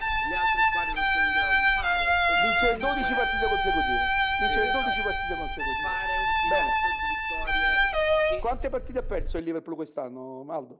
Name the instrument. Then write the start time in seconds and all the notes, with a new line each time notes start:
violin
0.00 A5
0.96 G5
1.82 F5
2.80 G5
5.58 A5
7.46 G5
7.93 D#5